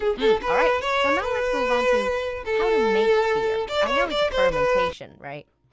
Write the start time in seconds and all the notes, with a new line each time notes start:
0.00 G#4
0.20 A4
0.42 B4
0.81 C#5
1.21 B4
2.45 A4
3.68 D5
3.86 C#5
4.10 D5
4.32 C5
4.51 B4